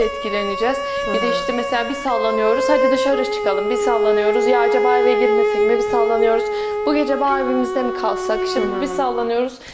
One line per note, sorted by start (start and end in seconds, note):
0.00 2.07 C#5
2.08 3.11 C5
3.11 7.25 G#4
7.28 9.30 F#4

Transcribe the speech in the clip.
etkileneceğiz? Bir de işte mesela bir sallanıyoruz. Hadi dışarı çıkalım. Bir sallanıyoruz. Ya acaba eve girmesek mi? Bir sallanıyoruz. Bu gece bağ evimizde mi kalsak? İşte bir sallanıyoruz.